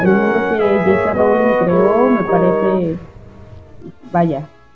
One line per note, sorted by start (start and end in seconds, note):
0.00 0.57 F#3
0.00 0.59 C#4
0.00 0.56 A#4
0.00 0.59 F#5
0.57 0.84 G#3
0.57 1.15 G#4
0.57 0.86 B4
0.57 1.14 E5
0.84 1.12 A#3
0.84 1.14 C#5
1.12 1.68 B3
1.12 1.68 F#4
1.12 1.70 B4
1.12 1.68 D#5
1.68 2.26 G#3
1.68 2.23 E4
1.68 1.97 A#4
1.68 2.79 C#5
1.97 2.24 G#4
2.25 2.81 G3
2.25 2.82 D#4
2.25 2.80 A#4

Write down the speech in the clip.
El mundo que J.K. Rowling creó me parece, vaya,